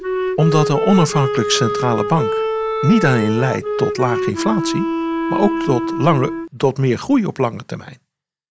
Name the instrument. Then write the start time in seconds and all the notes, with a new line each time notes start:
clarinet
0.00 F#4
0.36 G#4
0.72 A4
1.09 G#4
2.15 A4
3.61 G#4
3.95 F#4
4.32 E4